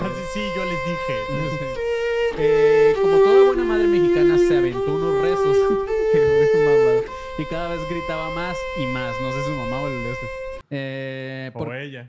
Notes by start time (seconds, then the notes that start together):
0.00 C5
1.75 A#4
2.37 A4
2.95 G4
3.53 F4
4.72 G4
5.87 A4
7.07 C5